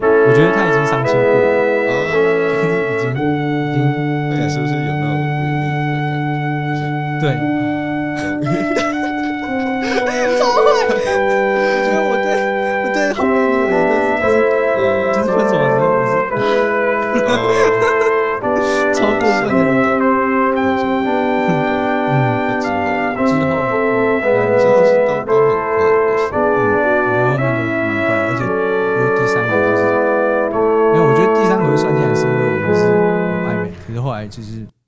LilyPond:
<<
  \new Staff \with { instrumentName = "trumpet" } { \time 4/4 \tempo 4 = 57 a'4 e''2 fis''4~ | fis''1 | e''8 fis''2 g''4.~ | g''8 e''2 d''8 c''8 b'8~ |
b'8 c''4 d''8 e''16 f''16 e''8 c''8 g''8~ | g''4. f''8 e''2 | c''4 d''4 e''4 d''4~ | d''4 cis''4 b'2 | }
  \new Staff \with { instrumentName = "horn" } { \time 4/4 e'2 a'2~ | a'1~ | a'4. b'2~ b'8~ | b'8 g'4 c''2 b'8~ |
b'8 a'4 g'2~ g'8~ | g'2~ g'8 a'8 b'4 | a'4 gis'8 fis'8 e'4 a'4 | e'2 fis'4 gis'4 | }
  \new Staff \with { instrumentName = "trombone" } { \time 4/4 cis'4 b4 cis'4 d'4~ | d'1~ | d'1~ | d'8 c'8 d'8 e'4 a4 e'8~ |
e'4. d'4 c'4. | d'2 c'4 b4 | e'4 d'4 cis'2 | b4 a2 gis4 | }
  \new Staff \with { instrumentName = "tuba" } { \time 4/4 a4 gis4 a4 d4~ | d2. d'4~ | d'4 c'8 b8 a8 g4.~ | g8 c'8 b8 a8 g8 fis4 gis8~ |
gis8 a4 b4 c'4. | b2 c'4 gis4 | a4 b4 cis'4 fis4 | gis4 a4 dis4 f4 | }
>>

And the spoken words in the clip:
我觉得他已经伤心过了啊，就是已经 已经，那也是不是有那种 relief 的感觉？就是对，终于，超会。我觉得我对我对后面女友也都是就是，哦，就是分手了之后，我是啊。哦，超过分的人，懂又好像不懂。嗯嗯，那之后呢？之后就哎，之后是都都很快结束嘛。嗯，我觉得后面都是蛮快，而且我觉得第三个就是没有。我觉得第三个会算进来，是因为我们是有暧昧，可是后来就是